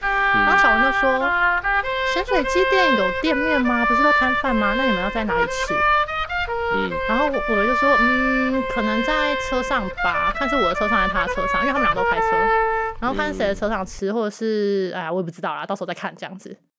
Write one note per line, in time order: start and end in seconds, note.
0.01 1.20 G4
1.20 1.60 F4
1.63 1.83 G4
1.83 2.23 C5
2.27 2.43 B4
2.43 3.24 C5
3.25 3.64 B4
3.64 4.44 D5
4.44 5.25 C5
5.28 5.46 A#4
5.46 5.66 C5
5.66 6.07 D5
6.07 6.27 D#5
6.28 6.47 F5
6.47 6.88 A#4
6.90 7.31 C5
7.32 8.52 D5
8.52 9.94 C5
9.96 10.13 F5
10.13 10.33 D5
10.34 10.74 E5
10.74 11.14 D5
11.14 11.24 C#5
11.26 11.34 B4
11.34 11.75 C#5
11.75 11.95 D5
11.96 12.15 A#4
12.15 12.96 A4